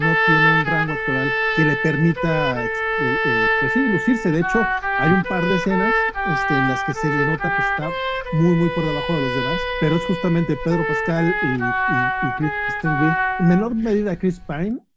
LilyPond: \new Staff \with { instrumentName = "oboe" } { \time 4/4 \tempo 4 = 140 a'4. gis'8 a'2~ | a'4 b'4 a'2~ | a'2~ a'16 fis'4 g'8.~ | g'16 b'4 a'4 g'4.~ g'16~ |
g'16 a'4 g'4 c''4 b'8.~ | b'1~ | b'4 a'4 gis'4 fis'4~ | fis'4 gis'4 fis'2 | }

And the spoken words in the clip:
no tiene un rango actoral que le permita, eh, eh, pues sí, lucirse. De hecho, hay un par de escenas este, en las que se le nota que está muy, muy por debajo de los demás, pero es justamente Pedro Pascal y, y, y Kristen Wiig, en menor medida Chris Pine,